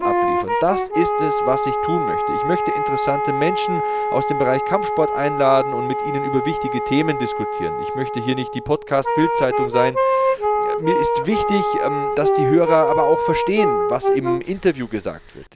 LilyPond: \new Staff \with { instrumentName = "saxophone" } { \time 4/4 \tempo 4 = 133 f'4 ais'8 fis'8 gis'2~ | gis'1~ | gis'1~ | gis'1~ |
gis'1 | ais'4 gis'8 ais'8 c''4 gis'4 | ais'4 gis'2 g'4 | ais'2 gis'4 g'8 f'8 | }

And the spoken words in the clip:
abliefern. Das ist es, was ich tun möchte. Ich möchte interessante Menschen aus dem Bereich Kampfsport einladen und mit ihnen über wichtige Themen diskutieren. Ich möchte hier nicht die Podcast-Bildzeitung sein. Mir ist wichtig, ähm, dass die Hörer aber auch verstehen, was im Interview gesagt wird.